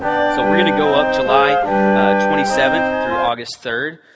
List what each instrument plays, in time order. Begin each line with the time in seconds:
0.00 double bass B3, trombone D4, clarinet D5, flute G5
0.40 double bass G3, clarinet B4
0.83 double bass C4, trombone D#4, clarinet C5
1.24 double bass G#3, trombone G#4, flute F5
1.63 double bass G3, trombone D4, clarinet B4, flute G5
2.48 double bass C4, trombone D#4, clarinet C5
2.90 flute G#5
3.10 trombone F4